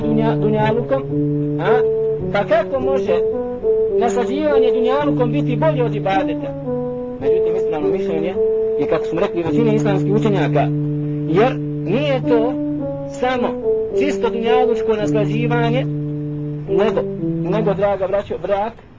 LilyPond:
\new Staff \with { instrumentName = "tuba" } { \time 4/4 \tempo 4 = 108 d4 cis4 d4 a4 | fis4 g8 a8 b8 a8 g4 | a4 d2 d'8 cis'8 | b4 a4 g4 a4~ |
a4 d2.~ | d2 d'4 cis'4 | b8 a8 g4 a4 d4~ | d2 g4 e4 | }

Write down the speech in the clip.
dunja, dunjalukom. A? Pa kako može naslađivanje dunjalukom biti bolje od ibadeta? Međutim, ispravno mišljenje i kako smo rekli većine islamskih učenjaka jer nije to samo čisto dunjalučko naslađivanje nego, nego draga braćo, brak